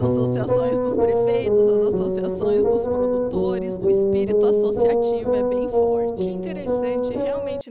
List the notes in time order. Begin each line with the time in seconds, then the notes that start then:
0.00 B2
0.47 B3
0.97 A#3
1.44 G#3
1.92 F#3
2.39 G#3
2.64 A#3
2.84 B3
3.33 F#3
3.82 G3
4.26 G#3
4.76 A#3
5.24 B3
5.71 A#3
6.17 F#3
6.65 B3
7.15 C#4